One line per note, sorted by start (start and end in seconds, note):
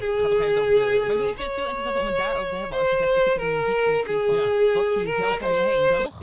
0.00 1.35 G#4
1.37 2.72 C#5
2.72 3.38 C5
3.38 4.05 A#4
4.06 5.06 G#4
5.06 5.39 A#4
5.41 6.06 C5